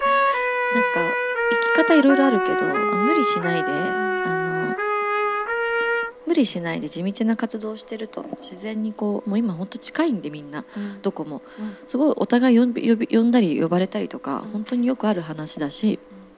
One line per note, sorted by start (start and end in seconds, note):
0.00 0.33 C#5
0.33 1.35 B4
1.35 2.03 A#4
2.08 2.73 F#4
2.73 3.41 G#4
3.42 4.77 F#4
4.77 5.45 G#4
5.47 6.10 A#4
6.10 16.33 B4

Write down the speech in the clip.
なんか生き方いろいろあるけど、うん。あの無理しないで、あの無理しないで地道な活動をしてると自然にこうもう今本当近いんでみんなうん。どこも。うん。すごいお互い呼び呼んだり呼ばれたりとか、うん。本当によくある話だし